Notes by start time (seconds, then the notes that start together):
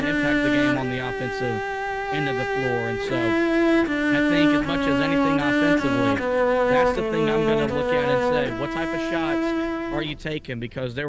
0.00 D4
0.77 G4
3.09 E4
3.86 D4
4.64 C#4
5.40 D4
5.78 C#4
6.18 B3
6.94 A3
7.69 B3
8.49 E4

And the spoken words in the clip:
to impact the game on the offensive end of the floor? And so I think as much as anything offensively, that's the thing I'm going to look at and say, what type of shots are you taking? Because there